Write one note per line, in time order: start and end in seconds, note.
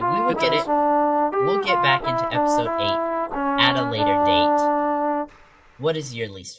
0.00 0.33 F4
0.35 0.66 E4
0.66 1.32 D4
1.32 1.65 G4
1.67 2.00 F4
2.02 2.32 E4
2.32 2.64 D4
2.64 3.30 E4
3.34 3.96 C#4
3.96 5.28 D4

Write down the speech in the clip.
we will It get does. it. We'll get back into episode 8 at a later date. What is your least